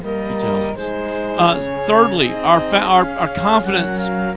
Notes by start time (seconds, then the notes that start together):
0.00 G3 A#3 A#4 D#5
0.74 G#3 D#4 G#4 C5
1.45 C#3 C#4 C#5
2.16 C4 D#4 D#5
2.90 C#4 F5
3.64 F#3 A#4 F#5
3.98 F5